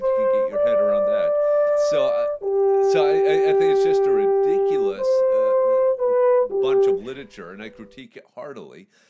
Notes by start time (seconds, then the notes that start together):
0.00 C5
0.52 D5
2.41 G4
4.97 C5
5.98 B4
6.50 G4